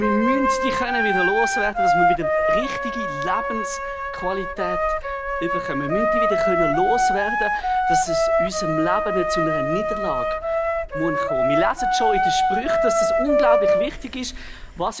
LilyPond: \new Staff \with { instrumentName = "flute" } { \time 4/4 \tempo 4 = 138 c''2 g''2 | f''4 dis''4 cis''2~ | cis''2~ cis''8 dis''4 cis''8~ | cis''4. dis''4 e''4 fis''8~ |
fis''8 gis''4 fis''4 e''4 dis''8~ | dis''1 | e''4 cis''4 e''4 fis''4~ | fis''4 e''4. d''4. | }